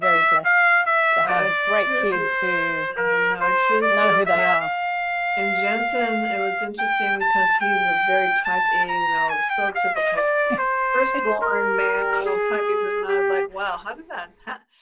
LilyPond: \new Staff \with { instrumentName = "trumpet" } { \time 4/4 \tempo 4 = 142 e''4 f''4 e''4 d''4~ | d''4 c''2 ais'4 | c''4 d''4 e''4 f''4~ | f''1 |
g''4 a''4 g''2 | a''4 ais''4 gis''8 g''8 f''8 dis''8 | d''4 c''2 ais'4~ | ais'4 gis'2 g'4 | }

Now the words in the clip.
very blessed to have great kids who uh, no, I truly know who that. they are. And Jensen, it was interesting because he's a very type A, you know, so typical. Firstborn male type A person. I was like, wow, how did that happen?